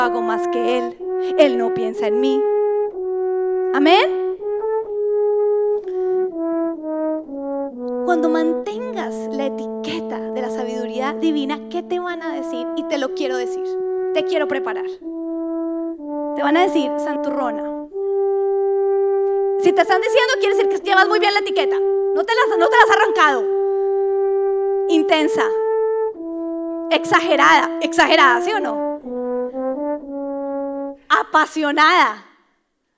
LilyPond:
\new Staff \with { instrumentName = "horn" } { \time 4/4 \tempo 4 = 62 f'4 fis'4 gis'4 fis'4~ | fis'8 gis'16 a'16 gis'4 fis'8 e'8 dis'8 cis'8 | b4 a2.~ | a8 e'4 fis'2 e'8~ |
e'8 d'2 g'4.~ | g'8 a'8 g'8 f'8 g'4 a'4 | g'2 a'4 e'4~ | e'4 f'8 d'8 b8 c'16 d'16 cis'4 | }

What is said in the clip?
hago más que él, él no piensa en mí. Amén. Cuando mantengas la etiqueta de la sabiduría divina, ¿qué te van a decir? Y te lo quiero decir, te quiero preparar. Te van a decir, santurrona. Si te están diciendo, quiere decir que llevas muy bien la etiqueta. No te las, no has arrancado. Intensa. Exagerada. Exagerada, ¿sí o no? Apasionada.